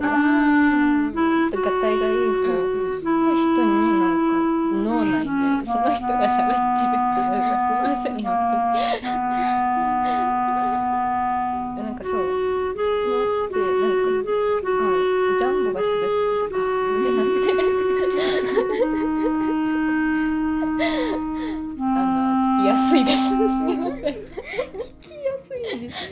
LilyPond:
\new Staff \with { instrumentName = "clarinet" } { \time 4/4 \tempo 4 = 80 d'4. e'8 fis'2 | e'2~ e'8 dis'8 cis'8 ais8 | b2. ais4 | b1 |
fis'4 gis'4 fis'4 gis'8 fis'8~ | fis'4 gis'4 fis'2~ | fis'4 dis'2.~ | dis'4 c'2. | }